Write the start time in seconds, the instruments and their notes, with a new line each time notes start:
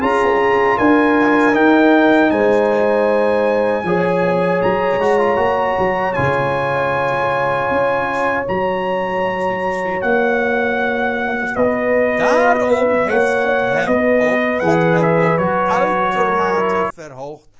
0.00 tuba C#4, trombone F4, horn G#4, trumpet A#5
0.77 tuba D4, horn A#4, trumpet G#5
1.52 trombone D#4, tuba D#4, trumpet G5
2.30 tuba G#3, horn C5, trumpet G#5
3.83 tuba F3, trombone G#4, horn C#5
4.61 tuba F#3, trumpet A#5
4.99 tuba G#3, trombone F#4
5.19 trombone F4
5.36 tuba A#3, trombone F#4
5.78 tuba F#3
6.13 tuba C#3, trombone F4, trumpet G#5
7.70 tuba C#4
8.44 tuba F#3, trombone F#4, trumpet A#5
10.01 tuba A#3, trumpet F#5
11.55 tuba B3, horn B4, trumpet D#5
12.71 trumpet E5
13.08 tuba A#3, horn C#5, trumpet F#5
13.86 tuba B3, horn B4, trumpet D#5
14.59 tuba E3, trombone G#4, trumpet F#5
15.02 trumpet E5
15.37 tuba F#3, trombone F#4, trumpet C#5
16.15 horn A#4
16.56 trombone E4